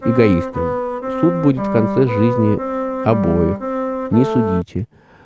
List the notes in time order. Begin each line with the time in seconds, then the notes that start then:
0.01 C4
0.53 B3
1.01 C4
1.56 G3
2.05 B3
2.57 C4
3.08 G3
3.59 C4
4.11 A3